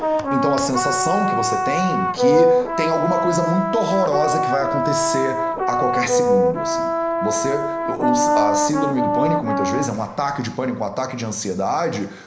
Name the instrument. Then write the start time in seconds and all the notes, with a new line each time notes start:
trombone
0.00 D#4
0.23 C#4
0.73 F#4
2.16 B3
2.65 E4
4.12 F#4
4.60 E4
5.59 F#4
6.06 B3
6.54 E4
8.01 D4
8.72 C#4
8.94 D4
9.42 C#4